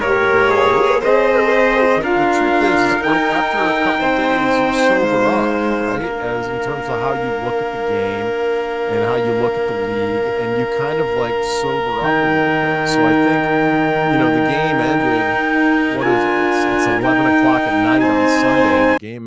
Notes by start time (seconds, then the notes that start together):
0.00 A#3 G4 A#4 C#5
0.50 G#4
1.00 C4 G#4 C5 D#5
2.00 D4 F4 A#4 F5
2.99 D#4 G5
4.00 C4 C5
5.00 G#3 F5
6.00 A#3 D4 A#4
11.99 D#3 D#4 G5
15.00 D#4
16.00 D4 F4 G#5
17.00 D#4 G5
17.99 C4 C5 G#5